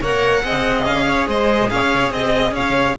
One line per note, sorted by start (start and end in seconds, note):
0.00 0.43 A#3
0.00 0.43 A#4
0.00 0.42 C#5
0.00 0.84 F#5
0.43 0.85 C4
0.43 2.96 G#4
0.43 1.07 D#5
0.84 1.27 C#4
0.84 1.27 F5
1.07 1.28 C#5
1.27 1.69 G#3
1.27 1.70 C5
1.27 1.69 D#5
1.69 2.10 C#4
1.69 2.13 C#5
1.69 2.11 F5
2.10 2.51 C4
2.10 2.54 D#5
2.10 2.53 D#5
2.51 2.93 C#4
2.51 2.96 C#5
2.51 2.96 F5